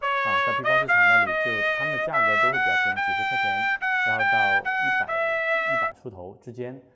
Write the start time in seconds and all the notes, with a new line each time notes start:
0.01 C#5
0.63 D#5
0.87 F5
1.26 D#5
2.12 E5
2.53 F#5
2.96 G5
3.80 F#5
4.19 G5
4.64 F#5
5.07 E5